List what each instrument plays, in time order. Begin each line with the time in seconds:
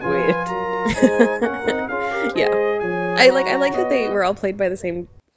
0.00 tuba F3, trombone F4, horn B4, trumpet G#5
0.47 tuba F#3, horn A#4, trumpet A#5
0.93 tuba G#3, trombone D#4, horn C5, trumpet G#5
1.39 tuba A#3, trombone C#4, horn A#4, trumpet F#5
1.64 tuba C4, trombone D#4
1.87 tuba C#4, trombone F4, horn G#4, trumpet F5
2.11 trombone G4, horn A#4
2.31 trombone G#4, horn C5, trumpet D#5
2.38 tuba G#3
2.79 tuba F3, horn C#5, trumpet G#5
3.25 tuba F#3, trombone F#4, trumpet A#5
3.73 tuba B3, trumpet D#5
3.96 horn B4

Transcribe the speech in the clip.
weird. yeah. I like I like that they were all played by the same